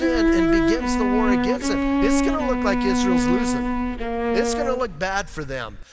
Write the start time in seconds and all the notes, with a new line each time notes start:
0.00 E4
0.79 B3
1.61 C#4
2.38 B3
3.99 A#3